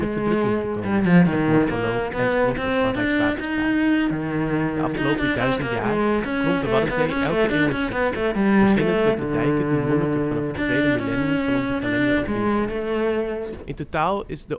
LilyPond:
\new Staff \with { instrumentName = "cello" } { \time 4/4 \tempo 4 = 142 gis2 g8 f8 dis4 | ais4 b4 c'4 d'4 | dis'4.~ dis'16 dis2 dis'16~ | dis'16 d'8 c'8 ais8 gis4 cis'4 a16~ |
a16 b8 cis'8 a8 d'8 cis'8 b8 a8 g16~ | g8. a4 d2~ d16~ | d4 d'4 cis'2 | d'4 gis4 a2 | }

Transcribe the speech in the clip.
de verdrukking gekomen, zegt morfoloog Ernst Loffers van Rijkswaterstaat. De afgelopen duizend jaar kromt de Waddenzee elke eeuw een stukje, beginnend met de dijken die monniken vanaf het tweede millennium van onze kalender opwierpen. In totaal is de